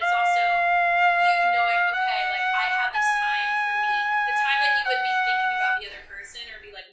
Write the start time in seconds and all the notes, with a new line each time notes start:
0.00 F5
1.92 F#5
2.93 G#5
4.84 F#5